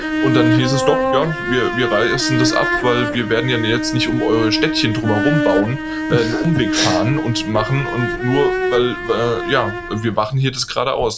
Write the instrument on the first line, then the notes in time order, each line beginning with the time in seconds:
cello
0.00 D#4
0.60 C4
1.24 F4
2.18 D#4
2.49 F4
2.81 D4
3.16 D#4
5.03 D4
5.64 D#4
7.58 F4
8.18 F#4
8.82 F4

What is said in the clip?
Und dann hieß es doch, ja, wir, wir reißen das ab, weil wir werden ja jetzt nicht um eure Städtchen drumherum bauen, äh, einen Umweg fahren und machen und nur weil, äh, ja, wir machen hier das gerade aus.